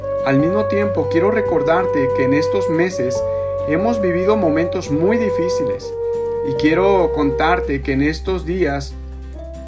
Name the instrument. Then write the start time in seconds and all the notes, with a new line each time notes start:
horn
0.00 C#5
0.95 B4
2.89 C#5
4.83 B4
5.81 A#4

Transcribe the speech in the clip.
Al mismo tiempo, quiero recordarte que en estos meses hemos vivido momentos muy difíciles y quiero contarte que en estos días